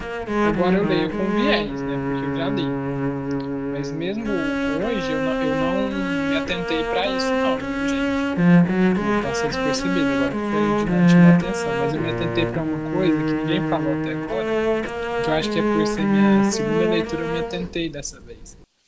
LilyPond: \new Staff \with { instrumentName = "cello" } { \time 4/4 \tempo 4 = 109 ais8 gis8 fis8 dis8 gis4 cis4~ | cis2.~ cis8. cis'16~ | cis'8. c'2 cis'4 ais16~ | ais8. c'4 cis'4. f8 fis16~ |
fis16 gis8 ais8 c'8 cis'4 gis4 f16~ | f8. ais4 ais,4 dis4~ dis16~ | dis2 a4 ais4 | gis4 g4 a4 ais4 | }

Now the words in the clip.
agora eu leio com viés, né? Porque eu já li. Mas mesmo hoje eu não, eu não me atentei para isso, não, viu, gente? Tipo, passou despercebido, agora que o Ferdinando chamou a atenção. Mas eu me atentei para uma coisa que ninguém falou até agora, que eu acho que é por ser minha segunda leitura, eu me atentei dessa vez.